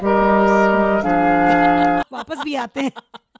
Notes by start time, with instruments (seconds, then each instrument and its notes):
0.00 bassoon G3, clarinet G4, oboe A#4, flute D#5
1.01 bassoon F3, clarinet D4, oboe G#4, flute F5